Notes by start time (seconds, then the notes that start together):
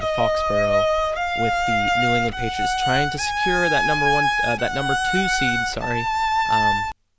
0.00 D#5
1.15 F5
2.31 F#5
3.17 G#5
4.58 F#5
5.81 A5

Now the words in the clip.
to Foxborough with the New England Patriots trying to secure that number one, uh, that number two seed. Sorry, um,